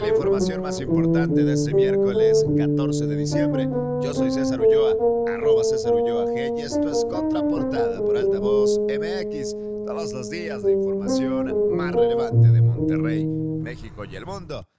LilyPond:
\new Staff \with { instrumentName = "tuba" } { \time 4/4 \tempo 4 = 141 a8 g8 fis4 e4 d4 | g4 a8. d2 d'16~ | d'16 c'8 b4 c'4 a4 ais16~ | ais8. a4 ais2 d'16~ |
d'16 ais8 dis'8 d'8 c'8 ais8 gis8 g8 gis16~ | gis1~ | gis4 g4 c'4 gis8 f8 | ais4 ais,4 dis2 | }